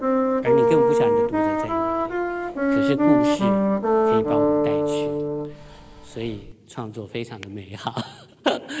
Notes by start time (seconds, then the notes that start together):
0.00 C4
0.44 A#3
1.32 D#4
1.67 E4
2.09 F4
2.55 C#4
2.96 D4
3.38 G3
3.81 A3
4.22 D3